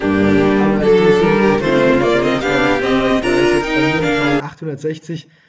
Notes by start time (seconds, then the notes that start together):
0.00 G2 A#3 D4 G4
0.40 G3
0.81 F#3 D4 A4
1.20 G3 A#4
1.41 G4
1.59 A3 C4 F4 C5
2.02 A#3 D5
2.21 C4 D#5
2.40 B3 D4 G4 F5
2.79 C4 D#5
3.22 D4 F4 A#4 A#5
3.60 D#4 G5
4.01 A#3 D4 F5
4.23 G#4